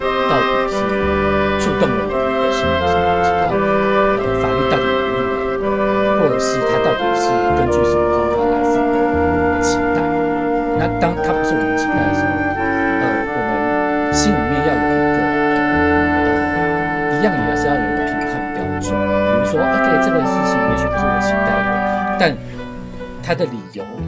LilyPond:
<<
  \new Staff \with { instrumentName = "flute" } { \time 4/4 \tempo 4 = 86 dis''4 d''2 e''4 | f''4 d''4 e''2 | d''4 dis''4 f''4 d''4 | f''1 |
g''2. fis''4~ | fis''1~ | fis''2. d''4 | e''4 d''2. | }
  \new Staff \with { instrumentName = "oboe" } { \time 4/4 c''4 b'2 c''4~ | c''4 b'4 c''2 | b'4 c''2 ais'4~ | ais'1~ |
ais'2 a'2~ | a'1~ | a'2. b'4 | g'4 a'4 g'2 | }
  \new Staff \with { instrumentName = "clarinet" } { \time 4/4 g'1 | a'4 g'2.~ | g'2 f'2 | d'1 |
dis'2 e'4 d'4~ | d'1~ | d'1 | c'2 b8 a8 b4 | }
  \new Staff \with { instrumentName = "bassoon" } { \time 4/4 c'4 g2 c'4 | f4 g4 c'2 | g4 c'8 ais8 a4 ais4~ | ais1 |
dis4 d'4 cis'4 d'4~ | d'4 d2.~ | d2. g4 | c'4 fis4 g2 | }
>>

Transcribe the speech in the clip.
到底是触动了我们的心里的什么东西，然后呃，法律到底能不能，或者是它到底是根据什么方法来符合我们的期待？那当它不是我们期待的时候，呃，我们心里面要有一个呃，一样也是要有一个平衡标准。比如说，OK，这个事情也许不是我期待的，但它的理由，